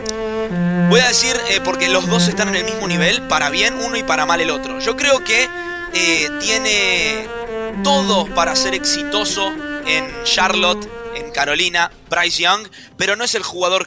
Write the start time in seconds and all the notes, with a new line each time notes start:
0.00 A3
0.50 F3
1.01 A#3
1.55 C4
2.04 F3
2.33 G3
2.57 A3
2.85 F3
3.08 C4
5.17 F4
5.92 E4
6.20 D4
6.46 C4
6.72 A#3
6.99 A3
7.24 A#3
7.47 A3
7.74 G3
8.29 C4
8.77 D4
9.33 D#4
9.58 D4
9.83 C4
10.09 A#3
10.37 G#3
10.86 A#3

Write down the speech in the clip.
Voy a decir, eh, porque los dos están en el mismo nivel, para bien uno y para mal el otro. Yo creo que eh, tiene todo para ser exitoso en Charlotte, en Carolina, Bryce Young, pero no es el jugador